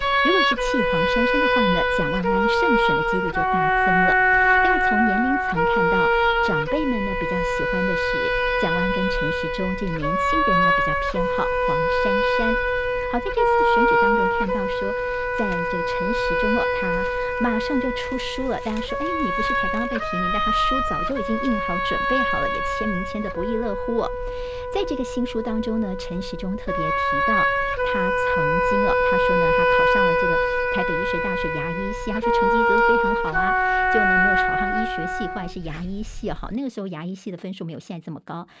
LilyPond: \new Staff \with { instrumentName = "oboe" } { \time 4/4 \tempo 4 = 54 cis''8 b'4. ais'4 fis'4~ | fis'4 ais'4 b'2~ | b'4 cis''4 b'2 | ais'4 b'2.~ |
b'4 cis''4 dis''4 cis''4~ | cis''4 b'2. | cis''4 b'2.~ | b'4 ais'4 fis'2 | }